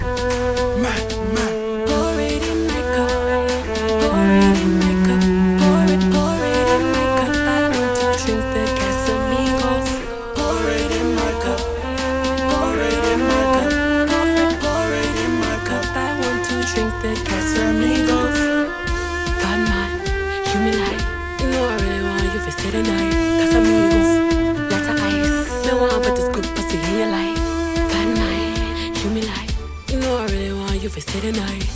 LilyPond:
\new Staff \with { instrumentName = "cello" } { \time 4/4 \tempo 4 = 66 b4 a2 b4 | a8 g8 fis2 b8 c'8 | d'8 b8 c'2 ais4~ | ais4 c'4 ais8 c'8 d'8 e'8 |
f'2. dis'4 | d'8 f'4. g'4 f'4~ | f'4 e'2 d'4 | b4 e'2. | }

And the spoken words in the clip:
Mac, Mac. Pour it in my cup. Pour it in my cup. Pour it, pour it in my cup. I want to drink the Casamigos. Pour it in my cup. Pour it in my cup. Pour it, pour it in my cup. I want to drink the Casamigos. Bad man, you me like. You know I really want you to stay tonight. Casamigos, lots of ice. Me want put this good pussy in your life. Bad man, me like. You know I really want you to stay tonight.